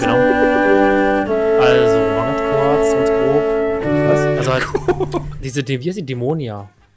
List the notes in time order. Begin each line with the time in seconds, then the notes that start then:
0.00 B3 D4 B4 G5
0.63 G3
1.26 A3 C#4 A4 E5
3.82 D3 F#4 D5